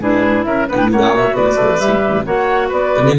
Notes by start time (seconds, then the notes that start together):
0.00 D4 E4 G#4 B4
0.44 C#4 A#4 E5
0.67 B3 D4 B4 F#5
0.76 G5
0.91 A#3 C#4 C#5 F#5
1.12 F#4 E5
1.32 B3 B4 D5
1.55 A3
1.79 G3 G4 E5
2.25 A#3 F#4 C#5 F#5
2.68 B3 B4 D5